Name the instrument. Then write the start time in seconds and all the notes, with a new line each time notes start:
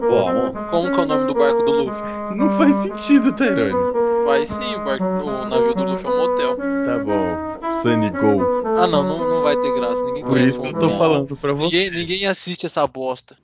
bassoon
0.00 A#3
0.24 C4
0.54 G#3
0.82 C#4
1.08 C4
1.33 A#3
1.84 G#3
2.37 G3
2.87 G#3
3.43 C#4
3.69 B3
3.92 A#3
4.48 G#3
4.98 F#3
5.25 G#3
5.51 A#3
5.74 F#3
6.04 B3
6.56 C#4
7.06 D#4
7.62 E4
7.85 D#4
8.12 C#4
8.36 B3
8.62 A3
8.92 F#3
9.16 B3
10.20 B2
10.72 E3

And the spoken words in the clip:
Vamos. Como que é o nome do barco do Luffy? Não faz sentido, Tairone. Faz sim, o, barco, o navio do Luffy é um motel. Tá bom. Sunny Go. Ah, não, não, não vai ter graça. Ninguém Por conhece isso que eu tô Não. falando pra você. Ninguém, ninguém assiste essa bosta.